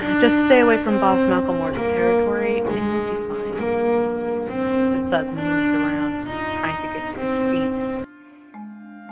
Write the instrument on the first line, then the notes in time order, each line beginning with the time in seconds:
double bass
0.00 D4
0.85 C4
1.76 A#3
2.69 G#3
3.59 A#3
4.48 C4
5.36 D4
6.25 D#4
7.16 C4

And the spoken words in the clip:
Just stay away from Boss Macklemore's territory and you'll be fine. The thug moves around, trying to get to his feet.